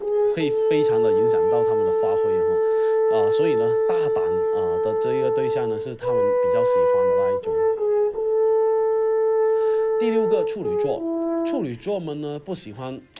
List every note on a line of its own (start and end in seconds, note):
0.00 0.35 G#4
0.39 6.02 A4
6.02 7.43 B4
7.43 7.77 A4
7.77 8.12 G#4
8.14 10.61 A4
10.61 10.95 G#4
10.95 11.66 E4